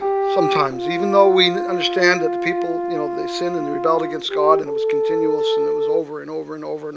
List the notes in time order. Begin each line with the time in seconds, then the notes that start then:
0.00 G4
0.71 F4
4.29 G4
4.65 A4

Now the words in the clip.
sometimes, even though we understand that the people, you know, they sinned and they rebelled against God and it was continuous and it was over and over and over and